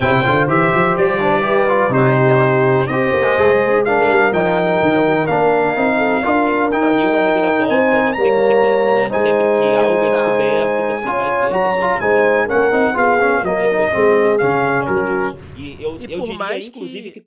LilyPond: <<
  \new Staff \with { instrumentName = "trumpet" } { \time 4/4 \tempo 4 = 125 g''4 e''4 d''2 | c''2 dis''2 | f''4 g''2 f''4~ | f''2 g''2 |
gis''4 ais''2 gis''4~ | gis''1 | ais''4 gis''4 fis''4 f''4 | dis''2 f''4 ais'4 | }
  \new Staff \with { instrumentName = "horn" } { \time 4/4 c''2. b'4 | g'2 c''2 | ais'1~ | ais'8 a'8 ais'2. |
c''4 cis''2 c''4~ | c''2. cis''4~ | cis''4 c''4 ais'4 gis'4 | ais'4 gis'2 fis'4 | }
  \new Staff \with { instrumentName = "trombone" } { \time 4/4 e'8 f'8 g'4. d'8 g'8 f'8 | dis'2 g'4 gis'4 | d'4 dis'2 d'4 | dis'4 f'4 dis'2~ |
dis'4 ais2 dis'4~ | dis'2. f'4 | fis'8 f'8 dis'4 cis'8 dis'8 f'8 cis'8 | ais8 dis'8 c'4 cis'2 | }
  \new Staff \with { instrumentName = "tuba" } { \time 4/4 c8 d8 e8 f8 g2 | c2 c'8 ais8 gis4~ | gis8 g8 f4 dis4 ais4 | c'4 d'4 dis'2 |
c'4 g2 gis4~ | gis2. cis'4 | fis4 gis4 ais8 c'8 b4 | fis4 gis4 cis4 fis4 | }
>>